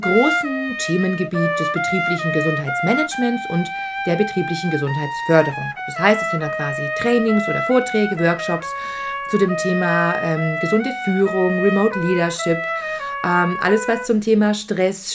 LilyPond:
\new Staff \with { instrumentName = "trumpet" } { \time 4/4 \tempo 4 = 136 f''4 dis''2 d''4 | f''4 dis''4 f''4 g''4~ | g''2. ais''4~ | ais''8 gis''8 fis''8 e''4 dis''4.~ |
dis''8 e''4 fis''4 e''8 dis''8 cis''8~ | cis''4. dis''2 e''8~ | e''8 fis''4 dis''4. b'4 | e''4 dis''8 cis''4. b'4 | }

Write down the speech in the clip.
großen Themengebiet des betrieblichen Gesundheitsmanagements und der betrieblichen Gesundheitsförderung. Das heißt, es sind da quasi Trainings oder Vorträge, Workshops zu dem Thema ähm, gesunde Führung, Remote Leadership, ähm, alles was zum Thema Stress,